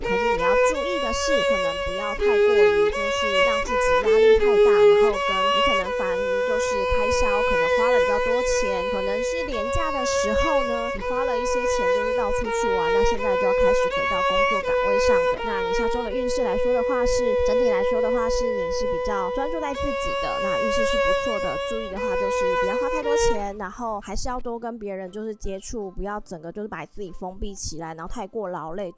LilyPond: \new Staff \with { instrumentName = "violin" } { \time 4/4 \tempo 4 = 82 ais'8 b'8 cis''2 gis'4 | cis''4 b'8 a'8 gis'4 cis''4 | b'1~ | b'4 cis''2 b'4~ |
b'4 ais'4 b'4 cis''4 | b'4 ais'4 b'2~ | b'2. cis''4~ | cis''2 b'4. ais'8 | }